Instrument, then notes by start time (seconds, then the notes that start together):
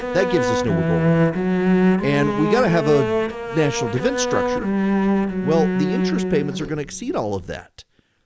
cello
0.00 B3
0.67 E3
1.34 F#3
1.99 G#3
2.66 A3
3.29 A#3
3.99 B3
4.62 G3
5.27 F#3